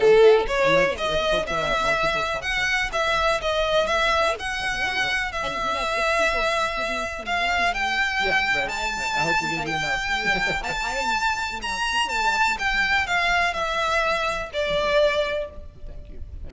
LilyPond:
\new Staff \with { instrumentName = "violin" } { \time 4/4 \tempo 4 = 124 a'4 cis''4 dis''4 e''4~ | e''4 fis''4 e''4 dis''4 | e''4 fis''2 e''4~ | e''2. f''4 |
g''2 a''2 | g''2 a''2 | ais''4 a''4 g''4 f''4 | e''2 d''2 | }